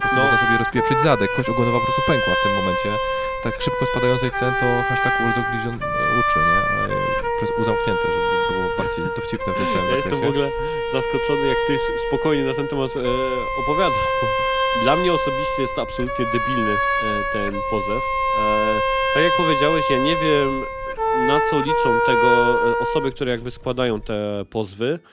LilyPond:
\new Staff \with { instrumentName = "oboe" } { \time 4/4 \tempo 4 = 83 g'4 a'8 b'8 c''2~ | c''4 b'4 g'2 | d''4. c''8 ais'2~ | ais'4 c''4 ais'2~ |
ais'2 c''2~ | c''2~ c''16 cis''4.~ cis''16~ | cis''16 c''2.~ c''8.~ | c''4 a'4 ais'2 | }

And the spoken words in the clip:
prostu No. można sobie rozpieprzyć zadek. Kość ogonowa po prostu pękła w tym momencie. Tak szybko spadającej cen to hashtag Watchdog Legion e, uczy, nie? Przez U zamknięte, żeby było bardziej dowcipne w tym całym Ja zakresie. jestem w ogóle zaskoczony, jak ty spokojnie na ten temat e, opowiadasz, bo dla mnie osobiście jest to absolutnie debilny e, ten pozew. E, tak jak powiedziałeś, ja nie wiem na co liczą tego e, osoby, które jakby składają te pozwy.